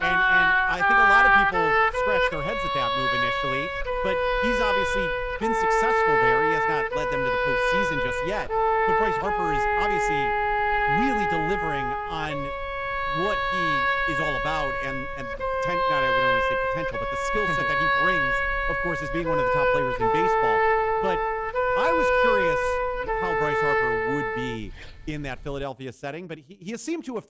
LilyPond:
\new Staff \with { instrumentName = "oboe" } { \time 4/4 \tempo 4 = 78 fis'4 g'4 a'8 b'8 cis''4~ | cis''4 b'2 a'4~ | a'4 b'2 a'4 | gis'1 |
cis''1 | c''2 cis''2~ | cis''4 b'4 a'2 | b'2 a'2 | }